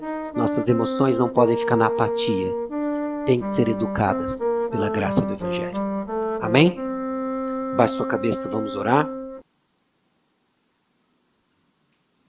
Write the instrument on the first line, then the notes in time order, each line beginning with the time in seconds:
bassoon
0.00 D#4
0.33 D4
0.66 C4
1.34 A#3
2.68 D4
3.40 G3
4.04 C4
4.38 A#3
4.69 A3
5.02 G3
5.40 F3
5.72 G3
6.06 A3
6.40 F3
6.74 C4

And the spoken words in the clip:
Nossas emoções não podem ficar na apatia, têm que ser educadas pela graça do Evangelho. Amém? Baixe sua cabeça, vamos orar.